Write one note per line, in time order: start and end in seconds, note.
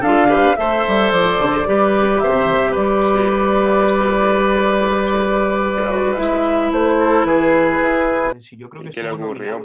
0.00 0.56 D4
0.00 0.27 F4
0.00 0.27 A4
0.00 0.56 F5
0.27 0.55 G4
0.27 0.56 B4
0.56 0.85 A3
0.56 1.65 A4
0.56 1.68 C5
0.56 1.11 E5
0.87 1.12 G3
1.11 1.38 F3
1.11 2.19 D5
1.38 1.65 D3
1.65 2.22 G3
1.65 5.87 G4
1.65 2.22 B4
2.19 2.76 C3
2.19 2.71 C5
2.19 2.73 E5
2.71 6.17 G3
2.71 6.93 B4
2.71 6.15 D5
5.88 6.15 F#4
6.16 6.71 G#3
6.16 8.32 E4
6.16 6.71 E5
6.71 7.24 A3
6.71 7.24 C5
6.99 7.26 A4
7.24 7.79 E3
7.24 8.32 G#4
7.24 8.32 B4
7.81 8.32 E4